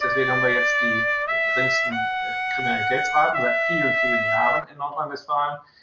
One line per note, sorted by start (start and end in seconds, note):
0.00 1.27 D5
1.27 1.91 E5
1.91 3.34 F#5
3.34 4.61 E5